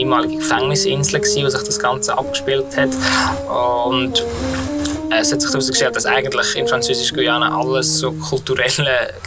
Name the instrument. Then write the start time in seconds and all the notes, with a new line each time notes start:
tuba
0.00 D#4
0.55 G3
1.10 G#3
2.20 C#4
2.74 C4
3.29 C#4
3.84 C4
4.11 A#3
4.39 C4
4.66 D4
4.93 D#4
5.20 D4
5.47 C4
5.74 A#3
6.03 G#3
6.55 A#3
7.11 D#3